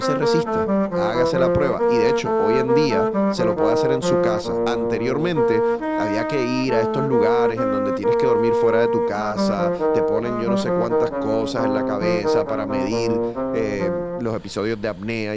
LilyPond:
\new Staff \with { instrumentName = "bassoon" } { \time 4/4 \tempo 4 = 135 c'8 ais8 a8 g8 f8 e8 f4 | ais4 a4 ais8 a8 g8 f8 | dis4 f4 ais,2 | ais4 dis'2 a4 |
ais4 c'4 ais2~ | ais8 gis8 g8 f8 dis4 gis8 g8 | f8 dis8 cis4 c4 f8 dis8 | cis8 c8 ais,4 c4 f4 | }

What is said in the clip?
se resista hágase la prueba. Y de hecho, hoy en día se lo puede hacer en su casa. Anteriormente había que ir a estos lugares en donde tienes que dormir fuera de tu casa, te ponen yo no sé cuántas cosas en la cabeza para medir eh, los episodios de apnea